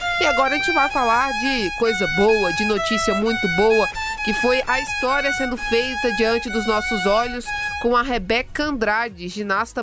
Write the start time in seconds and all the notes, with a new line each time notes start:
0.00 F5
0.44 G5
0.90 G#5
1.85 F#5
2.28 G#5
2.76 E5
3.25 F#5
3.69 G#5
3.95 A5
4.17 G#5
4.67 A5
4.87 G#5
5.07 F#5
5.57 G#5
6.47 F#5
7.45 G#5